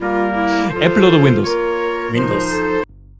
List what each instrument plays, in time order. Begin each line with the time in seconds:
0.00 bassoon G3, clarinet A#3, viola F4, trumpet A#4
0.35 viola E4
0.69 bassoon F3, clarinet F4, viola A4, trumpet C5
1.42 bassoon A#3, viola A#4, trumpet C#5
2.12 bassoon F3, clarinet D#4, trumpet C5
2.50 viola A4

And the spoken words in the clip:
Apple oder Windows? Windows.